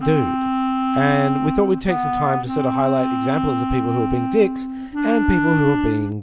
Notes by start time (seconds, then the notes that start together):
0.00 C4
1.84 B3
2.45 C4
4.92 D4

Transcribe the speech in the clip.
dude." And we thought we'd take some time to sort of highlight examples of people who are being dicks and people who are being